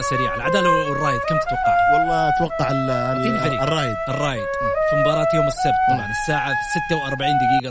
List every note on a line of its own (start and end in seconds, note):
0.00 0.41 C#5
0.43 0.83 C5
0.83 1.24 C#5
1.24 1.44 D#5
1.45 1.53 F5
1.53 1.63 F#5
1.63 2.04 F5
2.04 2.45 F#5
2.48 4.33 E5
4.34 4.74 C#5
4.74 5.11 D#5
5.11 5.52 E5
5.56 5.95 F#5
5.95 7.19 G#5
7.20 7.60 F#5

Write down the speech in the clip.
سريعة. العدالة والرايد كم تتوقعها؟ والله أتوقع ال- ال- أعطيني فريق. الرايد. الرايد. في مباراة يوم السبت طبعا الساعة 46 دقيقة